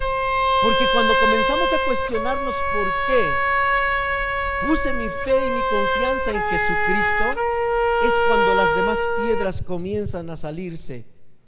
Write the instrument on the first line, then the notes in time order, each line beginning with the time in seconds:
oboe
0.00 C5
2.13 C#5
5.28 C5
6.33 G#4
7.35 A#4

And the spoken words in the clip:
Porque cuando comenzamos a cuestionarnos por qué puse mi fe y mi confianza en Jesucristo, es cuando las demás piedras comienzan a salirse.